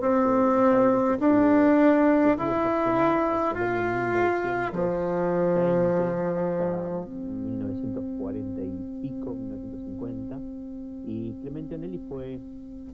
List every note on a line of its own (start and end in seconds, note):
0.00 1.18 C4
1.19 2.37 D4
2.37 3.54 E4
3.54 4.72 F4
4.72 7.04 F3
7.04 12.93 C4